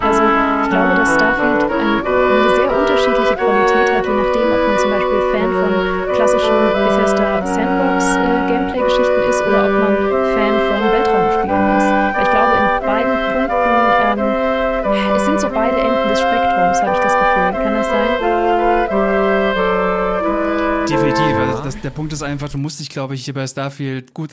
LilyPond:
<<
  \new Staff \with { instrumentName = "flute" } { \time 4/4 \tempo 4 = 89 a'2 b'8 cis''8 d''4 | e''4 fis''4 d''2 | cis''4 d''4 e''4 fis''4~ | fis''4 d''2 e''4 |
fis''4 g''2 e''4 | f''4 e''4 d''4 e''4 | f''4 g''4 e''4 f''4 | e''4 d''2 c''4 | }
  \new Staff \with { instrumentName = "oboe" } { \time 4/4 e'4 fis'4. ais'8 b'4 | ais'8 b'8 cis''4 b'2 | ais'4 b'2 ais'4~ | ais'4 b'2 c''4~ |
c''4 b'4 d''4 c''4 | d''4 c''4 b'4 c''4~ | c''4 d''4 c''4. b'8 | c''2 b'4 a'4 | }
  \new Staff \with { instrumentName = "clarinet" } { \time 4/4 cis'2 d'8 e'8 fis'4 | g'4 fis'4. e'8 fis'4~ | fis'2 g'4 cis'4~ | cis'4 fis'4 g'2 |
a'4 d'4 g'2~ | g'1~ | g'2. f'4 | g'4 a'4 e'2 | }
  \new Staff \with { instrumentName = "bassoon" } { \time 4/4 a8 gis8 fis8 e8 d8 cis8 b,4 | b4 ais4 b2 | fis4 b8 a8 g4 fis4~ | fis4 b4 g4 c'4 |
a4 g4 b4 c'4 | b4 c'4 g4 c'4~ | c'4 b4 c'8 b8 a4 | g4 fis4 gis4 a4 | }
>>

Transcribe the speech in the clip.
Also ich glaube, dass Starfield ein, eine sehr unterschiedliche Qualität hat, je nachdem, ob man zum Beispiel Fan von klassischen Bethesda Sandbox-Gameplay-Geschichten äh, ist oder ob man Fan von Weltraumspielen ist. Weil ich glaube, in beiden Punkten, ähm, es sind so beide Enden des Spektrums, habe ich das Gefühl. Kann das sein? Definitiv. Ja. Also das, der Punkt ist einfach, du musst dich, glaube ich, hier bei Starfield gut